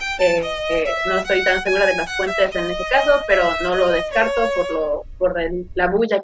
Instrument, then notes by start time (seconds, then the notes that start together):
violin
0.00 G5
0.19 A5
0.42 D#5
0.85 E5
1.24 F#5
1.65 G#5
2.06 F#5
2.26 E5
2.51 D#5
3.29 E5
3.72 D#5
4.10 C#5